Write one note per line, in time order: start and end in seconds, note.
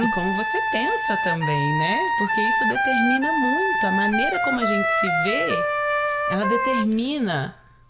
0.00 1.37 A5
1.40 2.28 A#5
2.28 2.74 A5
2.74 3.20 G5
3.21 4.12 A5
4.12 4.33 G5
4.33 4.56 F5
4.60 5.06 E5
5.06 5.27 F5
5.27 5.49 E5
5.49 6.41 D5
6.41 6.87 C5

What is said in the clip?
E como você pensa também, né? Porque isso determina muito a maneira como a gente se vê, ela determina